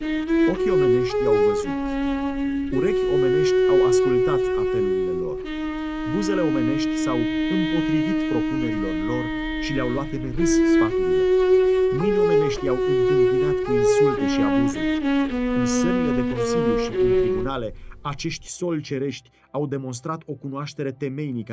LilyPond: \new Staff \with { instrumentName = "viola" } { \time 4/4 \tempo 4 = 110 dis'8 e'8 fis'4 gis'4 cis'4~ | cis'4 fis'2.~ | fis'2 dis'2~ | dis'1~ |
dis'2. e'4 | fis'2 gis'4 fis'4~ | fis'4 gis'4 cis'4 dis'8 cis'8 | b2 ais4 fis4 | }